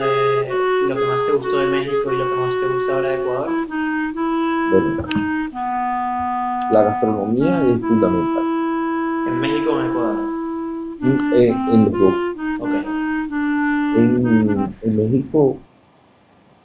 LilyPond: \new Staff \with { instrumentName = "clarinet" } { \time 4/4 \tempo 4 = 131 gis'4 fis'4 gis'4 fis'4 | gis'8 fis'2. e'8 | dis'4 e'2 dis'4 | b1 |
cis'4 e'2.~ | e'1 | d'4 c'4 f'4 dis'8 d'8 | dis'4 d'2 dis'8 d'16 c'16 | }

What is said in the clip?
de lo que más te gustó de México y lo que más te gusta ahora de Ecuador? Bueno, la gastronomía es fundamental. ¿En México o en Ecuador? Mm, eh, en los dos. Ok. En, en México